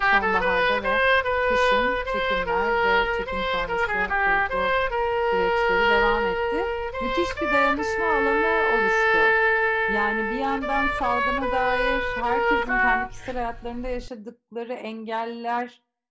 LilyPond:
\new Staff \with { instrumentName = "oboe" } { \time 4/4 \tempo 4 = 147 g'8 a'8 b'4 c''4 b'4~ | b'4 c''4 ais'2 | c''4 ais'8 gis'8 g'4 c''4 | ais'1~ |
ais'4 c''4 d''4 a'4~ | a'1~ | a'2 d''4 cis''4 | b'2 ais'4 fis'4 | }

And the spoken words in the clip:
Sonbaharda ve kışın çekimler ve çekim sonrası kurgu süreçleri devam etti müthiş bir dayanışma alanı oluştu. Yani bir yandan salgına dair herkesin kendi kişisel hayatlarında yaşadıkları engeller